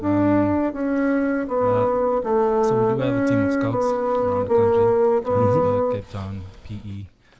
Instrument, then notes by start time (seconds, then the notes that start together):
bassoon
0.00 D4
0.72 C#4
1.47 B3
2.23 A3
2.97 C#4
3.70 B3
4.48 A#3
5.23 B3